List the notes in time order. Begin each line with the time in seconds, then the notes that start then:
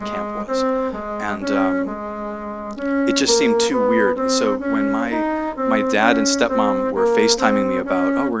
0.00 G#3
0.47 C4
0.92 G#3
1.40 C#4
1.85 G#3
2.76 C#4
3.26 A#3
3.70 B3
4.15 C4
4.59 C#4
5.10 D#4
5.56 C4
5.96 C#4
6.48 C4
6.94 A#3
7.37 C4
7.84 C#4